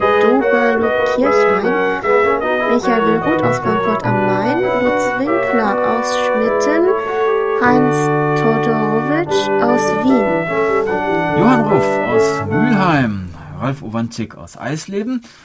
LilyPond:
<<
  \new Staff \with { instrumentName = "trumpet" } { \time 4/4 \tempo 4 = 149 dis''4 fis''4 dis''4 e''4 | fis''4 e''4 dis''4 cis''4 | dis''8 e''8 cis''4 b'4 fis''4~ | fis''4 e''4 d''2~ |
d''4 cis''2 d''4~ | d''2. b'4 | d''4 e''2 fis''4~ | fis''4 e''2 fis''4 | }
  \new Staff \with { instrumentName = "horn" } { \time 4/4 b'4 cis''4 b'2 | ais'4 gis'4 fis'8 gis'8 ais'4 | b'4 ais'4 fis'4 b'4~ | b'4 cis''4 b'2~ |
b'4 a'2.~ | a'2. g'4 | a'4 b'4 a'4. g'8 | a'8 fis'8 b'4 a'2 | }
  \new Staff \with { instrumentName = "trombone" } { \time 4/4 gis'4 fis'2 gis'4 | cis'4 b8 cis'8 dis'8 e'8 fis'4~ | fis'4. e'8 d'4. e'8 | fis'4 g'8 fis'2~ fis'8 |
e'4. fis'8 g'4 fis'4~ | fis'2. d'4~ | d'2 cis'4 d'4~ | d'2 cis'4 a4 | }
  \new Staff \with { instrumentName = "tuba" } { \time 4/4 gis4 ais4 b8 ais8 gis4 | fis4 gis8 ais8 b4 fis8 e8 | dis8 b,8 fis4 b,4 b8 cis'8 | d'8 b8 ais4 b2 |
gis4 a2 d4~ | d2. g4~ | g8 fis8 g8 e8 a8 g8 fis8 e8 | d4 g4 a4 d4 | }
>>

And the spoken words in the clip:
Doberlo-Kirchhain, Michael Willruth aus Frankfurt am Main, Lutz Winkler aus Schmitten, Heinz Todorowitsch aus Wien. Johann Ruff aus Mülheim, Ralf Owanczyk aus Eisleben,